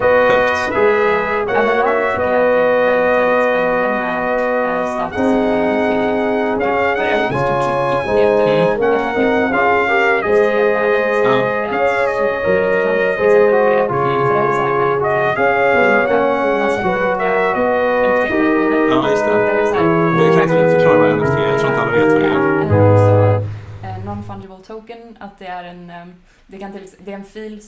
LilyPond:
<<
  \new Staff \with { instrumentName = "trumpet" } { \time 4/4 \tempo 4 = 82 dis''4 e''4 fis''8 e''8 dis''4~ | dis''2. fis''4~ | fis''4 f''8 fis''8 gis''2 | fis''4 f''4 dis''2 |
f''8 dis''2~ dis''8 cis''4~ | cis''8 dis''8 f''4 fis''4. e''8 | dis''2 b'4 cis''4 | b'4 ais'2 gis'4 | }
  \new Staff \with { instrumentName = "horn" } { \time 4/4 b'2 cis''4 b'4~ | b'2. gis'4~ | gis'2 cis''4 c''4 | ais'4 gis'8 ais'8 c''2 |
cis''2 c''4 gis'4~ | gis'4 cis''2 b'8 ais'8 | b'4 ais'4 gis'4. g'8 | gis'2 g'4 dis'4 | }
  \new Staff \with { instrumentName = "trombone" } { \time 4/4 fis'4 gis'4 fis'2~ | fis'2. dis'4~ | dis'4 cis'8 dis'8 f'4 dis'4 | cis'8 dis'8 f'8 g'8 gis'2~ |
gis'4 ais'4 gis'8 fis'8 f'4~ | f'8 fis'8 gis'4 cis'4 fis'4~ | fis'4 g'4 dis'4 e'8 ais8 | b4 e'4 ais8 cis'8 b4 | }
  \new Staff \with { instrumentName = "tuba" } { \time 4/4 b4 gis4 ais4 b4~ | b2. c'4~ | c'4 cis'4 cis4 gis4 | ais8 c'8 cis'4 gis2 |
cis'4 fis4 gis4 cis4~ | cis4 cis'8 b8 ais8 gis8 fis4 | b4 dis'4 gis4 e4~ | e8 dis8 cis4 dis4 gis,4 | }
>>